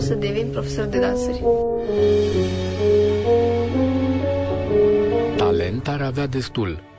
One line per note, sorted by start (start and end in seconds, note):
0.00 0.93 C#3
0.93 1.39 B3
1.42 1.86 A#3
1.86 2.32 G#3
2.33 2.78 F#3
2.78 3.24 G#3
3.24 3.70 A#3
3.73 4.19 C4
4.20 4.66 C#4
4.67 5.11 G#3
5.11 5.34 A#3
5.35 5.58 G#3